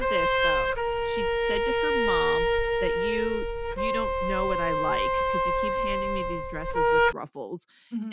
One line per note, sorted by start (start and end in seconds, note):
0.00 0.75 C5
0.76 3.76 A#4
3.76 6.73 C5
6.73 7.11 A#4